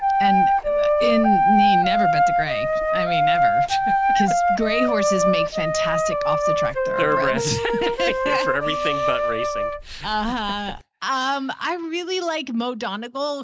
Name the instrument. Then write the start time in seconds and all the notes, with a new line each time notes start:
flute
0.00 G5
0.63 D5
1.23 G5
1.83 F5
2.46 D#5
3.05 F5
3.68 G5
4.27 F5
4.58 D#5
4.87 D5
5.52 D#5
6.11 D5
6.74 C5
7.34 A#4
7.97 C5
8.59 D5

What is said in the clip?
and in he never bet the gray. I mean, ever, because gray horses make fantastic off the track thoroughbreds. For everything but racing. uh, um, I really like Mo Donegal.